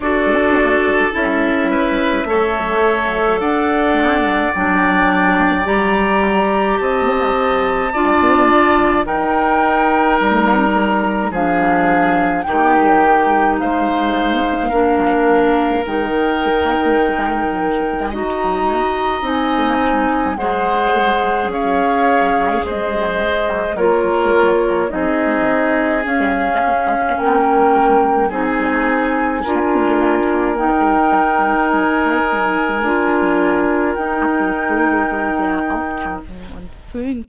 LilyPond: <<
  \new Staff \with { instrumentName = "flute" } { \time 4/4 \tempo 4 = 53 d''4 e''2 fis''4 | g''4 ais''4 a''2 | g''4 ais''4 f''4 g''4 | f''2 g''2 |
ais''4 gis''4 fis''4 f''4 | dis''4 cis''4 dis''4 f''4 | g''4 gis''2 g''4 | gis''2 g''2 | }
  \new Staff \with { instrumentName = "oboe" } { \time 4/4 a'4. b'8 cis''4 d''4~ | d''2 dis''4 d''4 | ais'2 gis'4 g'4 | c''4 ais'2. |
dis''2 c''4 cis''4 | c''4 ais'4 gis'2 | ais'4 gis'4 ais'2~ | ais'1 | }
  \new Staff \with { instrumentName = "clarinet" } { \time 4/4 fis'4 e'4 a'2 | d'4 g'2 f'4 | dis'2 d'4 dis'4~ | dis'4 d'4 dis'2 |
fis'4 dis'4 gis'2~ | gis'4 f'4 dis'4 cis'4~ | cis'4 dis'4 f'4 dis'4~ | dis'4 f'4 dis'2 | }
  \new Staff \with { instrumentName = "bassoon" } { \time 4/4 d'4 cis'4 a4 d'4 | fis4 g4 c'4 d'4 | dis'4 g4 f4 dis4 | gis4 ais4 dis2 |
dis'4 c'4 gis4 cis'4 | gis4 ais4 c'4 cis'4 | ais4 c'4 d'4 dis'4~ | dis'4 d'4 dis'2 | }
>>